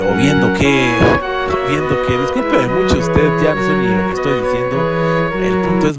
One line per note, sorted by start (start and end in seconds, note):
0.00 0.59 F#3
0.00 0.59 C#4
0.00 0.62 A#4
0.00 0.59 F#5
0.59 0.90 C#4
0.59 1.18 E4
0.59 1.78 C#5
0.59 1.21 G#5
0.90 1.20 B3
1.20 1.78 A#3
1.20 2.38 F#4
1.20 1.48 F#5
1.48 1.78 E5
1.78 2.06 B3
1.78 3.54 B4
1.78 2.35 D#5
2.06 2.35 A#3
2.35 2.66 G#3
2.35 2.67 E4
2.35 2.65 E5
2.66 2.96 F#3
2.66 2.97 F#4
2.66 2.96 D#5
2.97 3.52 E3
2.97 3.54 G#4
2.97 4.15 C#5
3.52 4.11 F#3
3.52 4.71 F#4
3.52 4.13 A#4
4.12 4.70 B3
4.12 5.29 B4
4.12 4.42 D#5
4.42 5.89 C#5
4.71 5.32 E3
4.71 5.30 G#4
5.29 5.90 F#3
5.29 5.62 F#4
5.29 5.88 A#4
5.62 5.90 E4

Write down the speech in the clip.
o viendo qué viendo que disculpe mucho usted ya no sé ni lo que estoy diciendo. El punto es